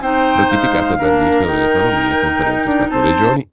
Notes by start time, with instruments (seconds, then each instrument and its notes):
0.00 bassoon C4, clarinet D#4, oboe C5, flute G5
0.50 bassoon G#3, flute F5
0.98 bassoon A#3, clarinet D4, oboe A#4
1.42 bassoon D#3, clarinet D#4, flute G5
2.42 bassoon D#4
2.65 bassoon D4
2.89 bassoon C4, oboe C5, flute A5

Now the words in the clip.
ratificata dal Ministero dell'Economia e Conferenza Stato-Regioni,